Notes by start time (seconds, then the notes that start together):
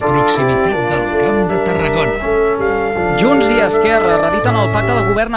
0.00 D4 F4 A4 D5
0.34 C4 E4 G4
0.71 A#3 D4 F4
1.11 A3
1.48 G3 A#4 E5
2.20 A3 C#4 A4
2.58 G3 F5
2.95 F3 D4
3.34 G3
3.70 A3 E5
4.09 D5
4.42 A2 C#4 E5
4.79 G4